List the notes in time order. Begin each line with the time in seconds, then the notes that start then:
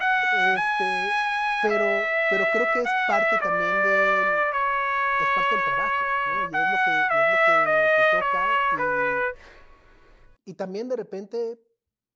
0.00 F#5
0.56 G#5
1.69 E5
2.84 F#5
3.12 E5
3.40 D5
4.52 C#5
6.53 F#5
7.10 E5
7.65 D#5
8.20 C#5
8.78 B4